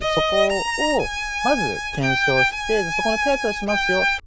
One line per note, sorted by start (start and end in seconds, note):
0.01 0.49 D#5
0.49 0.99 A#5
0.99 2.01 G#5
2.02 2.51 G5
2.51 3.66 G#5
3.68 4.19 G5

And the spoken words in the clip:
うん、そこをまず検証して、そこの手当をしますよ。